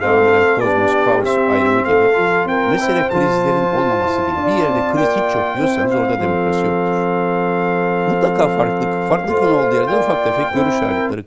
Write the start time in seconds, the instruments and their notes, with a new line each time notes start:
0.00 tuba A3, trombone C4, horn A4, trumpet F5
0.60 tuba B3, trombone D4, horn G4, trumpet D5
1.23 trombone C4, tuba C4, trumpet E5
1.84 tuba A3, horn A4, trumpet F5
2.13 tuba F3, trombone F4
2.44 tuba C4, horn A#4, trumpet G5
2.79 trombone E4, horn C5
3.09 tuba F3, trombone F4, trumpet A5
3.72 tuba F4
4.04 tuba E4
4.35 tuba D4, horn D5
4.68 tuba C4
4.96 tuba A#3, trumpet G5
5.55 tuba C4, trombone E4, horn C5
5.90 trumpet F5
6.17 tuba F3, trombone C4, horn A4
9.28 tuba A3, trombone F4, horn C5
9.86 tuba A#3, horn D5, trumpet G5
10.51 tuba C4, trombone E4, horn C5
10.82 horn A#4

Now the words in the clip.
devam eden kozmos, kaos ayrımı gibi mesele krizlerin olmaması değil. Bir yerde kriz hiç yok diyorsanız orada demokrasi yoktur. Mutlaka farklılık, farklılıkın olduğu yerde ufak tefek görüş ayrılıkları,